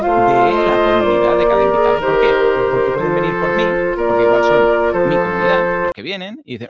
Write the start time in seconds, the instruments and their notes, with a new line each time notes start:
0.00 bassoon A3, clarinet F4, oboe C5, flute F5
0.54 flute D#5
1.01 bassoon A#3, flute D5
1.50 clarinet G4, oboe A#4
1.73 clarinet G#4
1.99 bassoon D#3, clarinet G4, flute C5
2.97 bassoon F3, clarinet F4, oboe A4
3.96 bassoon A#3, oboe A#4, flute D5
4.92 bassoon F3, oboe A4, flute C5